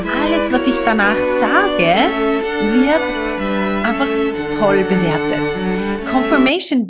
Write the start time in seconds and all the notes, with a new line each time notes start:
0.00 G#3 E4 B4 E5
0.25 D5
0.50 A#3 F#4 C#5
0.97 B3 D4 B4
1.45 D5
1.91 A3 C#4 A4 E5
2.42 D4 F#5
2.68 C#4
2.88 B3 B4
3.13 A3
3.38 G3 E5
3.85 A3 C#4 A4
4.33 D3 D4 F#5
4.81 F#3
5.08 D3
5.54 F#3
5.78 G3
5.99 A3 C#4
6.06 E5
6.28 G4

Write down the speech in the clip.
alles, was ich danach sage, wird einfach toll bewertet. Confirmation